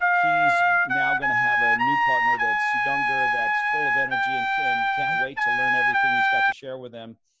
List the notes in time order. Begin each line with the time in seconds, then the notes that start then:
0.00 F5
0.89 F#5
1.21 G#5
1.78 A#5
2.38 G#5
4.10 G5
5.36 G#5
5.93 G5